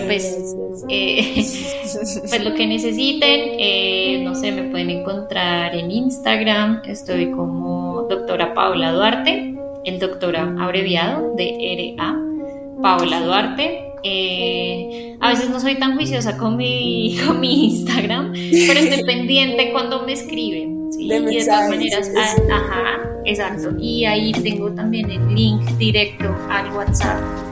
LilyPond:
\new Staff \with { instrumentName = "tuba" } { \time 4/4 \tempo 4 = 74 fis4 c'4 cis'4 dis'4 | ais4 c'4 cis'2~ | cis'8. c'4 ais4 c'4 cis'16~ | cis'8. f4 ais4 dis'8 cis'8 c'16~ |
c'8. cis'4 ais4 c'4 c16~ | c8. f2.~ f16 | ais4 dis'4 d'4 g8 a8 | ais4 dis4 f4 ais,4 | }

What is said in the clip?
pues, eh, pues lo que necesiten, eh, no sé, me pueden encontrar en Instagram, estoy como doctora Paula Duarte, el doctora abreviado de RA, Paola Duarte. Eh, a veces no soy tan juiciosa con mi, con mi Instagram, pero estoy pendiente cuando me escriben. ¿sí? De y de todas maneras, ah, ajá, exacto. Y ahí tengo también el link directo al WhatsApp